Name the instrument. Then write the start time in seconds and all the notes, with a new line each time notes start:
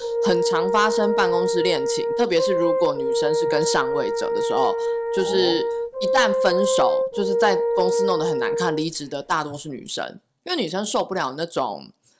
horn
0.00 A#4
2.36 C5
2.95 A#4
5.93 C5
7.12 A#4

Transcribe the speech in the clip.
很常发生办公室恋情，特别是如果女生是跟上位者的时候，就是一旦分手，就是在公司弄得很难看，离职的大多是女生，因为女生受不了那种。